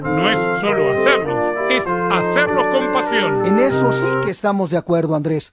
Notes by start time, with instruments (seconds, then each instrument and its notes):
0.00 tuba D#3, trombone C4, horn A4, trumpet F5
0.35 tuba F3
0.60 tuba G3, trombone A#3, horn G4, trumpet D#5
0.93 tuba A3, trombone C4
1.22 tuba A#3, trombone D4, horn F4, trumpet D5
1.55 trombone E4, horn G4
1.85 tuba F3, trombone F4, horn A4, trumpet C5
2.14 trombone D#4
2.46 tuba F#3, trombone D4, trumpet D5
2.80 trumpet C5
3.05 tuba G3, horn G4, trumpet A#4
3.38 trumpet A4
3.69 tuba C3, trombone D#4, trumpet A#4
4.00 trombone C4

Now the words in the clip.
No es solo hacerlos, es hacerlos con pasión. En eso sí que estamos de acuerdo, Andrés.